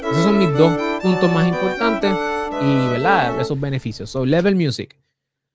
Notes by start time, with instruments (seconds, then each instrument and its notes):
0.00 bassoon C#4, saxophone E4, clarinet A4, violin E5
0.52 bassoon D4, saxophone D4, violin F#5
0.77 saxophone E4, violin G5
0.99 bassoon F#3, saxophone F#4, clarinet D5, violin A5
1.50 bassoon B3, violin G5
1.76 bassoon C#4, saxophone E4, clarinet E5
1.99 bassoon D4, saxophone D4, clarinet A4, violin F#5
2.50 bassoon G#3, clarinet B4, violin E5
2.99 bassoon A3, saxophone C#4, clarinet A4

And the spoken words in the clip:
Esos son mis dos puntos más importantes y, ¿verdad? Esos beneficios. So, Level Music.